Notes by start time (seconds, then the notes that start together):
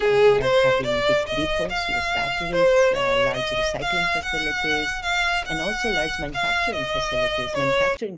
0.00 G#4
0.41 C5
0.83 D5
1.26 D#5
1.69 F5
2.52 C5
2.94 C#5
3.33 D#5
3.81 F5
4.22 F#5
5.02 F5
5.45 F#5
6.34 F5
6.72 D#5
7.54 C#5